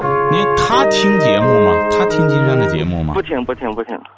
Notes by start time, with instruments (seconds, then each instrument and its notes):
0.00 tuba C#3, trombone F4, horn G#4, trumpet C#5
0.70 tuba G3, trombone D#4, horn A#4, trumpet D#5
1.40 tuba G#3, horn G#4, trumpet C5
2.09 tuba D#3, trumpet A#4
2.41 horn G4